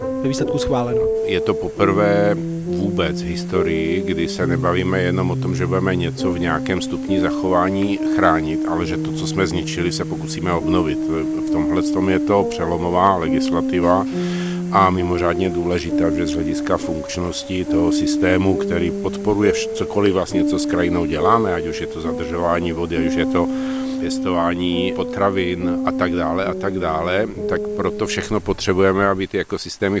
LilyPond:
\new Staff \with { instrumentName = "tuba" } { \time 4/4 \tempo 4 = 68 c'8 b8 a4 e4 f4 | g4 c2 c'4 | d'4 dis'4 dis2 | dis'4 d'4 ais4 c'4 |
f4 f'4 d'4 cis'4 | d'4 g4 a4 d'4 | a4 b4 c'2 | b4 c'4 fis4 gis4 | }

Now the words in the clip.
ve výsledku schváleno? Je to poprvé vůbec historii, kdy se nebavíme jenom o tom, že budeme něco v nějakém stupni zachování chránit, ale že to, co jsme zničili, se pokusíme obnovit. V tomhle tom je to přelomová legislativa a mimořádně důležitá, že z hlediska funkčnosti toho systému, který podporuje cokoliv vlastně, co s krajinou děláme, ať už je to zadržování vody, ať už je to pěstování potravin a tak dále a tak dále, tak proto všechno potřebujeme, aby ty ekosystémy